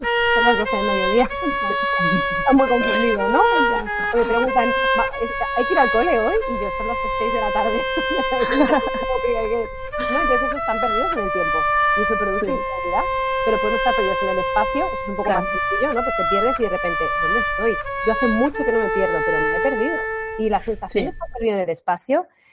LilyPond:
\new Staff \with { instrumentName = "oboe" } { \time 4/4 \tempo 4 = 94 ais'4 c''4 cis''2 | c''4 ais'4 gis'8 ais'8 c''4 | cis''2 c''2~ | c''2.~ c''8 d''8~ |
d''8 e''4 d''2 c''8~ | c''1 | d''4 e''4 d''2 | cis''4 a'2. | }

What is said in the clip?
son las 12 del mediodía. En plan, Está muy confundido, ¿no? En plan, o me preguntan, "Ma, es- ¿hay que ir al cole hoy? Y yo, son las 6 de la tarde. ¿no? Entonces, esos están perdidos en el tiempo y eso produce Sí. inseguridad pero podemos estar perdidos en el espacio, eso es un poco Claro. más sencillo, ¿no? Pues te pierdes y de repente, ¿dónde estoy? Yo hace mucho que no me pierdo, pero me he perdido. Y la sensación Sí. de estar perdido en el espacio,